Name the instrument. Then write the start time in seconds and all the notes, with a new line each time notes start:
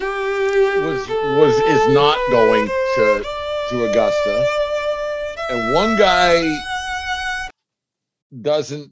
violin
0.00 G4
1.08 A4
2.12 B4
2.66 C5
3.23 D5
5.36 E5
6.42 F#5